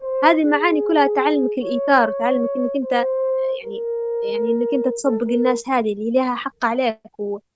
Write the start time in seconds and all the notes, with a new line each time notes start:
0.00 C5
0.41 G#4
1.60 C#5
2.81 C5
3.63 A#4
5.04 A4
5.25 A#4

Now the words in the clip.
هذه المعاني كلها تعلمك الإيثار تعلمك إنك أنت يعني يعني إنك أنت تصدق الناس هذه اللي لها حق عليك و...